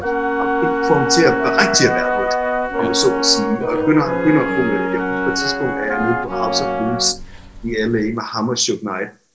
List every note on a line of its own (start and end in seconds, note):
0.00 1.80 A#3
0.00 1.78 C#4
0.00 4.03 F#4
0.00 1.35 F#5
1.38 1.77 E5
1.77 2.67 B3
1.77 2.70 B3
1.77 2.66 D#5
2.69 3.58 A#3
2.69 3.57 C#4
2.69 3.60 C#5
3.57 4.02 D#3
3.57 4.02 D#4
3.57 4.46 B4
4.04 4.47 F3
4.04 5.85 C#4
4.04 4.95 G#4
4.46 5.37 F#3
4.46 5.36 A#4
4.97 5.87 F#4
5.37 6.26 C#3
5.37 6.27 G#4
5.85 6.28 B3
5.85 6.26 F4
6.26 7.16 F#2
6.26 7.17 A#3
6.26 7.15 C#4
6.26 7.17 F#4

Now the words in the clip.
at få ham til at være rigtig at være hul, om Ja. man så må sige. Okay. Og begynder, begynder at komme, jeg husker på et tidspunkt, er jeg nede på House of Blues i LA med ham og Shug Knight.